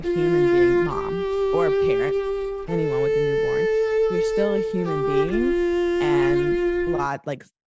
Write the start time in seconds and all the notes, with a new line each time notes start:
0.03 F4
0.89 G4
2.68 A4
4.85 G4
5.29 F4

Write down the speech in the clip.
human being mom or a parent anyone with a newborn you're still a human being and a lot like